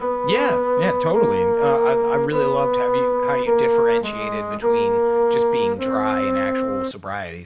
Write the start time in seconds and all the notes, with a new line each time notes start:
0.00 B3
1.13 A#3
2.31 B3
3.45 A#3
4.02 G#3
4.61 A#3
5.77 C4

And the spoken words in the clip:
Yeah, yeah, totally. Uh, I, I really loved how you how you differentiated between just being dry and actual sobriety.